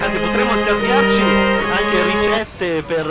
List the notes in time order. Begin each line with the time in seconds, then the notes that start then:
0.00 G#3 G#4 C5 D#5
0.79 G3 A#4
1.20 C5
1.59 G#3 G#4 C#5